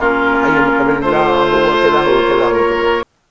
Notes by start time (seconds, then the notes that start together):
0.00 A#3 C#4 F4 A#4
1.00 A3 F4 C5
2.02 A#3 C#5
2.53 A#4